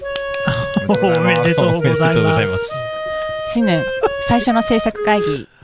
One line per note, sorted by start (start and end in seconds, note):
0.00 0.89 C#5
0.89 1.78 B4
1.78 2.68 A#4
2.68 3.57 D#5
3.58 4.02 C5
4.02 4.47 C#5
4.48 4.93 D#5
4.93 5.36 G#4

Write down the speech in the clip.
おめでとうございまますす。新年最初の制作会議、